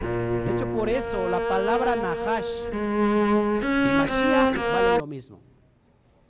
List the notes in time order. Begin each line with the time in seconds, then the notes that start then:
0.02 A#2
0.91 A#3
2.71 G#3
3.62 C#4
4.08 C4
4.55 A#3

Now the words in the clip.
De hecho, por eso la palabra Nahash y Mashiach valen lo mismo.